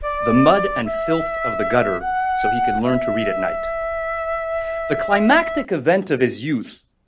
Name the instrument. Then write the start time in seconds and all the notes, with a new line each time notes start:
flute
0.02 D5
0.84 E5
2.00 F#5
2.83 E5